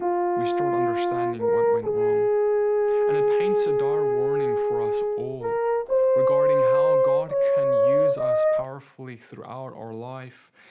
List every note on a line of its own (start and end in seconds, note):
0.00 1.38 F4
1.39 1.83 A#4
1.83 5.40 G#4
5.40 5.86 A#4
5.88 7.27 C5
7.28 8.17 C#5
8.17 8.63 D#5